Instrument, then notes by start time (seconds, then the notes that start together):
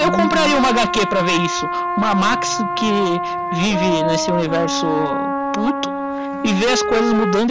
trombone
0.00 F4
3.71 D#4
4.45 C#4
6.67 G#4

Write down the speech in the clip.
eu compraria uma HQ pra ver isso. Uma Max que vive nesse universo puto e vê as coisas mudando